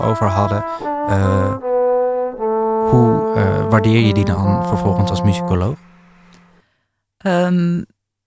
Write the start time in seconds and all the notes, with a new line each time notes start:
0.00 E4
0.82 D4
1.20 C4
1.60 B3
2.37 A3
3.99 G3
4.40 F3